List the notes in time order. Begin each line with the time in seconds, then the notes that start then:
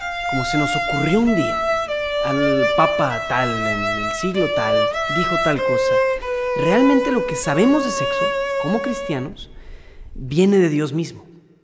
0.00 F5
1.26 E5
1.88 D5
3.10 E5
4.34 D5
4.93 E5
5.56 C5
6.21 B4
7.43 C#5